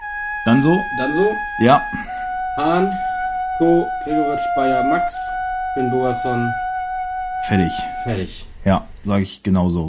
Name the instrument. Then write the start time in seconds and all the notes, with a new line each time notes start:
flute
0.00 G#5
2.06 F#5
4.08 F5
5.11 F#5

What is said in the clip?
dann so? Danso, Ja. Hahn, Co, Gregoritsch, Bayer, Max, Finn Bogerson, Fertig. fertig. Ja, sage ich genauso.